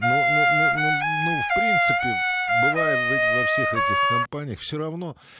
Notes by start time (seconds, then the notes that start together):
0.01 F5
0.76 F#5
1.01 G#5
1.50 F5
1.99 F#5
2.48 F5
2.75 D#5
3.74 C#5